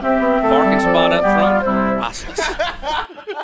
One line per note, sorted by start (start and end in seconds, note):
0.00 1.20 C4
0.00 0.18 C4
0.00 0.42 G4
0.00 0.81 E5
0.18 0.39 B3
0.41 0.61 A3
0.41 1.22 A4
0.63 0.82 G3
0.82 1.22 F3
0.82 1.59 D5
1.20 1.63 G3
1.20 1.61 B3
1.20 1.42 G4
1.43 1.63 F4
1.59 2.04 C3
1.59 2.04 G3
1.59 2.05 E4
1.59 2.00 C5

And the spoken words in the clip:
Parking spot up front, priceless.